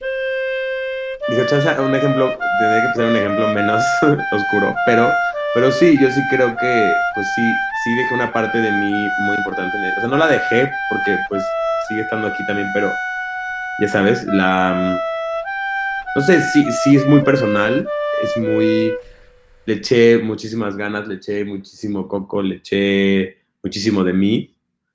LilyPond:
\new Staff \with { instrumentName = "clarinet" } { \time 4/4 \tempo 4 = 101 c''2 d''4 dis''4 | f''4 d''8 dis''8 f''4 g''4 | f''4 d''4 g''4 f''4 | g''4 a''4 g''4 fis''4 |
g''4 fis''4 g''4 e''4 | fis''1 | e''2 g''4 fis''4 | e''8 d''8 c''4 d''4 b'4 | }